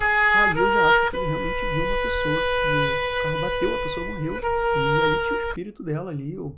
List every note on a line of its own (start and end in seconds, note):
0.00 0.55 G#4
0.55 1.10 A#4
1.13 4.42 B4
4.42 5.53 A#4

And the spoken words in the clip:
Aí eu já acho que ele realmente viu uma pessoa que o carro bateu, a pessoa morreu e ali tinha o espírito dela ali